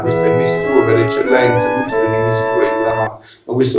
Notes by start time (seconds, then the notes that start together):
0.00 E3 B3 G#4 E5
0.64 C#4
1.23 B3 D4 B4 F#5
1.56 G#5
1.87 A3 E4 C#5 A5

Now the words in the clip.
Questo è il mese suo per eccellenza, tutti sono i mesi suoi mamma, ma questo